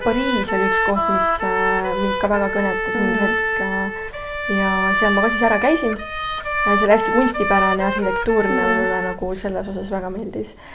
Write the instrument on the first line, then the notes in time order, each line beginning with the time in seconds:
oboe
0.00 B4
0.46 A4
0.95 E4
1.38 A4
1.83 B4
2.32 A4
4.12 D5
5.98 D#5
6.44 D5
6.88 A4
7.33 D5
7.78 C5
8.01 A#4
8.28 A4